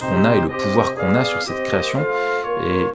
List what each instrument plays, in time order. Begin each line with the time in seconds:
0.00 tuba C3, trombone D#4, horn G4, trumpet C5
0.48 tuba C4, trombone G4, horn C5, trumpet D#5
0.95 tuba B3, trombone G#4, horn D5, trumpet F5
1.45 tuba C4, trombone G4, horn C5, trumpet D#5
1.71 tuba A#3
1.96 tuba A3, trombone F4, trumpet F5
2.43 tuba A#3, horn A#4, trumpet C#5